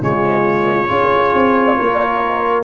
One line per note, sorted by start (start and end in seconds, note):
0.00 0.89 C#3
0.00 0.88 G#3
0.00 0.88 F4
0.00 2.63 C#5
0.88 1.34 C#4
0.88 2.63 F4
0.88 1.76 G#4
1.34 1.78 C4
1.76 2.63 A#3
1.76 2.63 A#4